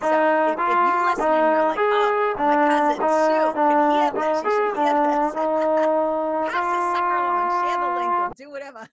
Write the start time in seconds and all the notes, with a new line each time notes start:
0.02 D#4
0.57 F4
1.19 D#4
1.76 G#4
2.37 D4
3.01 D#4
3.55 D4
4.16 D#4
4.44 G#4
4.75 D4
5.34 D#4
6.53 F4